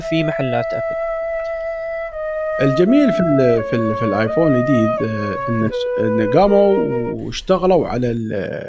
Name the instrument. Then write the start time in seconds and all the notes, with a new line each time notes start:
flute
0.00 E5
2.11 D#5
2.85 E5
3.56 C#5
4.26 D#5
4.97 C#5
5.69 B4
6.46 A#4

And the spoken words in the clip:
في محلات ابل الجميل في ال في ال في الآيفون الجديد آه، إن إن قاموا واشتغلوا على